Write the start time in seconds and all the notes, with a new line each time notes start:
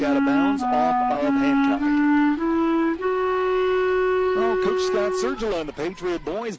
0.00 C#4
0.57 B3
1.21 C#4
1.78 D4
2.36 E4
2.98 F#4